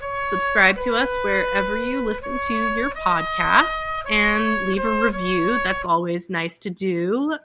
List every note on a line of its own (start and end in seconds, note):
0.00 0.73 C#5
0.76 2.22 B4
2.22 2.95 C#5
2.95 4.04 D#5
4.04 4.76 C#5
4.76 5.12 C5
5.12 5.85 C#5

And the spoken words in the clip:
subscribe to us wherever you listen to your podcasts and leave a review. That's always nice to do.